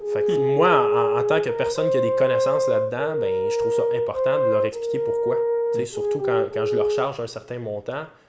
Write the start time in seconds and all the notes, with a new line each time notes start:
0.00 G#4
1.47 A#4
1.75 C5
2.96 A#4
4.12 C5
4.72 A#4
5.92 G#4
6.18 G4
6.50 G#4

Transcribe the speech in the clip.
Fait que moi, en, en tant que personne qui a des connaissances là-dedans, ben, je trouve ça important de leur expliquer pourquoi. Sais, Surtout quand, quand je leur charge un certain montant,